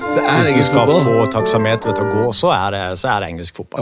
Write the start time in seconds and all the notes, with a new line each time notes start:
0.00 D4 F4 A4 F5
0.43 D4 G4
0.49 B3
0.88 C4 E5
1.36 F#3 A3 A4 D5
1.58 C5
1.82 G3 D4 G4 A#4